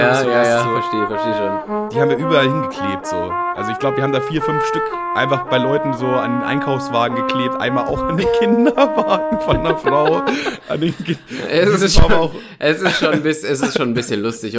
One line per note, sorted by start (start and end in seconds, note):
0.00 0.25 G#4
0.25 0.52 F#4
0.56 1.11 F4
1.11 1.66 D#4
1.66 1.92 G#3
1.92 2.19 A#3
2.19 2.74 C4
2.74 3.02 C#4
3.03 3.29 D#4
3.29 3.56 F4
3.56 3.79 F#4
3.79 4.34 G#4
4.40 4.91 A4
4.91 5.45 F4
5.46 5.99 D#4
5.99 7.08 C#4
7.10 7.64 C4
7.65 7.92 C#4
7.92 8.19 C4
8.20 8.75 A#3
8.75 9.84 D#4
9.84 10.09 F4
10.09 10.36 C#4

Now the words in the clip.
Ja, ja, ja, ja, so, verstehe, verstehe schon die haben wir überall hingeklebt, so. Also ich glaube, wir haben da vier, fünf Stück einfach bei Leuten so an den Einkaufswagen geklebt, einmal auch an den Kinderwagen von einer Frau. es, ist schon, auch es, ist schon ein bisschen, es ist schon ein bisschen lustig